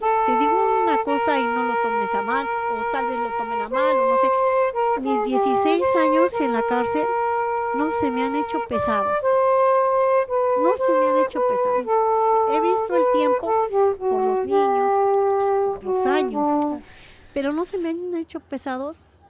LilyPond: \new Staff \with { instrumentName = "saxophone" } { \time 4/4 \tempo 4 = 114 a'2 ais'2~ | ais'2. c''4~ | c''4 ais'8 gis'8 g'4 c''4 | ais'1~ |
ais'8 d''4 c''2 b'8~ | b'8 c''4 b'4 a'4.~ | a'8 b'4 a'8 g'8 fis'4 g'8~ | g'2 fis'4 d'4 | }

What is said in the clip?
Te digo una cosa y no lo tomes a mal, o tal vez lo tomen a mal, o no sé. Mis 16 años en la cárcel no se me han hecho pesados no se me han hecho pesados. He visto el tiempo por los niños, pues, por los años, Claro. Pero no se me han hecho pesados